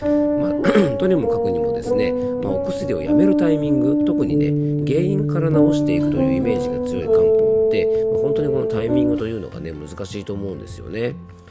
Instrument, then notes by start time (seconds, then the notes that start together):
tuba
0.01 D4
0.61 C#4
1.22 A#3
1.85 B3
2.46 C#4
3.06 D4
4.28 D3
5.52 D4
6.15 C4
6.42 B3
7.04 A3
8.87 D4